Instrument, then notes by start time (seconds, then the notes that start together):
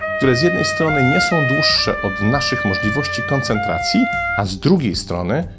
trumpet
0.00 D#5
0.87 F5
1.31 D#5
1.76 D5
3.53 F5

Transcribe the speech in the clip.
które z jednej strony nie są dłuższe od naszych możliwości koncentracji, a z drugiej strony